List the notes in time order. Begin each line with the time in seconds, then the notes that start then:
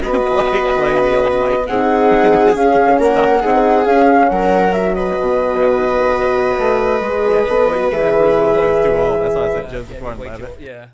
0.00 B3 F#4 B4 D#5
1.66 C4 D#4 G#4 F#5
2.54 C#4 F5
2.99 A#3 A#4 F#5
3.40 C4 D#4 G#4
3.84 C#4 F5
4.29 F#3 A#4 F#5
4.72 F#4 E5
4.94 B4 D#5
5.19 B2
6.58 A3
7.00 G#3 G#4
7.48 B3 A4
7.72 F#4
7.91 E3 G#4 E5